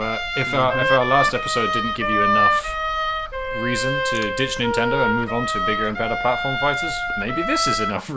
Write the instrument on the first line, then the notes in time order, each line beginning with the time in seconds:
oboe
0.00 F5
0.69 C5
0.99 D5
1.32 D#5
2.00 D5
2.62 D#5
3.31 C5
4.62 A#4
5.27 D#5
5.94 F5
7.27 E5